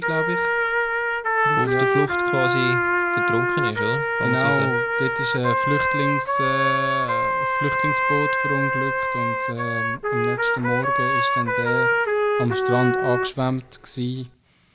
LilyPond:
\new Staff \with { instrumentName = "trumpet" } { \time 4/4 \tempo 4 = 144 ais'2. a'4 | g'4 f'2.~ | f'4 ais'2.~ | ais'4 c''2 cis''4~ |
cis''4 c''2.~ | c''2. cis''4 | gis'4 ais'8 b'8 cis''4. b'8 | ais'4 gis'4 fis'2 | }